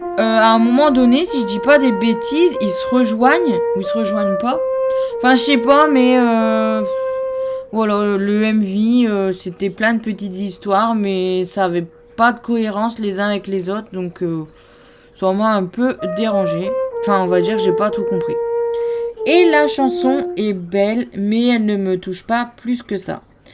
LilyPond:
\new Staff \with { instrumentName = "horn" } { \time 4/4 \tempo 4 = 94 f'2 ais'2 | c''4 ais'4 d''4 c''4 | ais'2 c''2 | ais'1~ |
ais'1~ | ais'1~ | ais'4 dis''8 d''8 c''8 ais'8 a'4 | ais'2 a'4 f'4 | }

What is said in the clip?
euh, à un moment donné, si je dis pas des bêtises, ils se rejoignent ou ils se rejoignent pas. Enfin, je sais pas, mais euh, voilà, le MV, euh, c'était plein de petites histoires, mais ça avait pas de cohérence les uns avec les autres, donc ça m'a un peu dérangé. Enfin, on va dire que j'ai pas tout compris. Et la chanson est belle, mais elle ne me touche pas plus que ça.